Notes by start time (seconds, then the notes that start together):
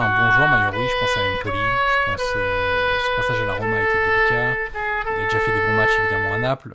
0.00 F#4
0.72 B4
1.45 C#5
2.18 B4
3.60 A4
4.73 G#4
5.05 A4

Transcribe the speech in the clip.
un bon joueur, Mario Rui. Je pense à Empoli. Je pense euh, son passage à la Roma a été délicat. Il a déjà fait des bons matchs évidemment à Naples,